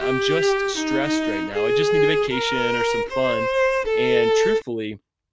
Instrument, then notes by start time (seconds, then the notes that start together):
violin
0.00 G4
0.75 D#4
1.53 G#4
2.29 A#4
3.10 C5
3.84 A4